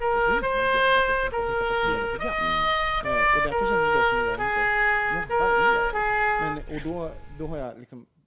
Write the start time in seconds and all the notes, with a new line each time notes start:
0.00 A#4
0.42 C5
1.32 A#4
2.19 D#5
3.04 D5
3.50 A#4
4.37 G#4
5.29 A#4
5.93 G#4